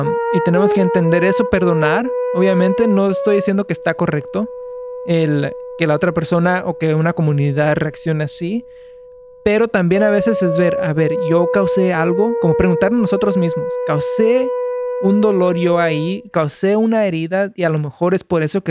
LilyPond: \new Staff \with { instrumentName = "horn" } { \time 4/4 \tempo 4 = 118 ais'4 gis'8 ais'8 b'4 ais'4 | b'2 cis''4 b'4~ | b'1~ | b'1~ |
b'2.~ b'8 cis''8~ | cis''4. b'2 ais'8~ | ais'4. b'2~ b'8~ | b'1 | }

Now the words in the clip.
Y tenemos que entender eso, perdonar. Obviamente no estoy diciendo que está correcto el que la otra persona o que una comunidad reaccione así, pero también a veces es ver, a ver, yo causé algo, como preguntarnos nosotros mismos, causé un dolor yo ahí, causé una herida y a lo mejor es por eso que